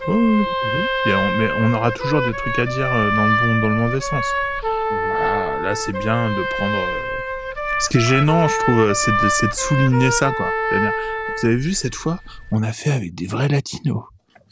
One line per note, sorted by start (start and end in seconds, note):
0.00 1.98 C5
1.98 2.31 B4
2.31 2.64 C#5
2.65 3.97 D5
3.99 4.62 C#5
4.62 5.93 A4
5.93 7.55 C5
7.55 7.88 D5
7.93 8.26 E5
8.26 8.87 A4
8.87 9.53 D5
9.56 9.89 C5
9.91 10.22 A#4
10.22 11.54 A4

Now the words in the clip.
Oui, oui. oui. Mhm. Il y a- on- mais on aura toujours des trucs à dire euh, dans le bon, dans le mauvais sens. Mhm. Voilà, là, c'est bien de prendre. euh, Ce qui est gênant, je trouve, c'est de, de souligner ça, quoi. C'est-à-dire, vous avez vu cette fois, on a fait avec des vrais latinos.